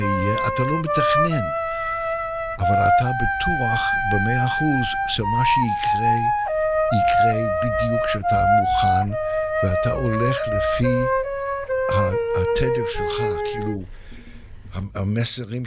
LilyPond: \new Staff \with { instrumentName = "flute" } { \time 4/4 \tempo 4 = 139 c''2 d''4 e''4~ | e''2 f''4 g''4~ | g''1 | ais''4 gis''2 dis''4 |
f''4 dis''2 f''4 | fis''4 dis''2 cis''4 | dis''4 c''4 cis''4 c''4 | ais'2 gis'2 | }